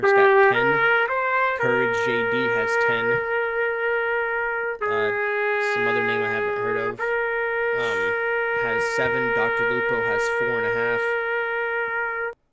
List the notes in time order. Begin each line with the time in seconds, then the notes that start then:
0.02 G4
0.54 A#4
1.08 C5
1.59 A#4
4.80 G#4
6.98 A#4